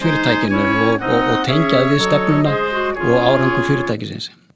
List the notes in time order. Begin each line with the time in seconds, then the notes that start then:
0.00 G#3 D#4 C5 G#5
0.49 C#4 E4 C#5
0.98 C4 D#4 D#5 F#5
1.46 C#4 G#4 C#5 E5
1.96 F#3 A4 D#5
2.44 G#3 G#4 C5
2.71 F#4
2.93 C#3 F4 G#4 C#5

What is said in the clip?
fyrirtækinu og tengjaði við stefnuna og árangu fyrirtækisins.